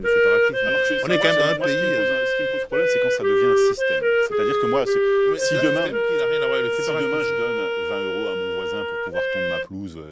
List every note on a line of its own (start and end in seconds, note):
0.03 0.52 A#4
0.52 1.06 C5
1.08 1.59 D5
1.59 2.66 C5
2.70 3.21 B4
3.21 3.75 G4
3.77 4.01 C5
4.01 4.28 A#4
4.29 4.82 G#4
4.84 5.36 G4
5.36 5.90 C5
5.91 9.12 A#4
9.12 9.65 C5